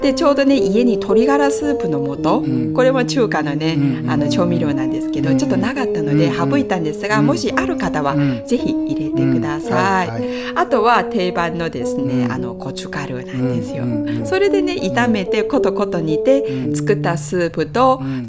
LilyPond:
\new Staff \with { instrumentName = "tuba" } { \time 4/4 \tempo 4 = 112 c'4 g4 a4 ais4 | dis2.~ dis8. d'16~ | d'8. dis'4 c'4 gis4~ gis16~ | gis2 c'4 cis'4 |
dis'4 e'4 ais4 b4 | ais2 b4 fis4~ | fis4 b8 cis'8 d'8 cis'8 d'8 cis'8 | b8 a8 g4 a4 d4 | }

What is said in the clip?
でちょうどね家に鶏ガラスープの素、うん。これも中華のね、うんうんあの調味料なんですけど、うんちょっとなかったのでうん省いたんですが、うん。もしある方はうん。ぜひ入れてください、うんはいはい。あとは定番のですね、うん。あのコチュカルーなんですよ、うんうんうん。それでね炒めてコトコト煮て、うん。作ったスープとうん。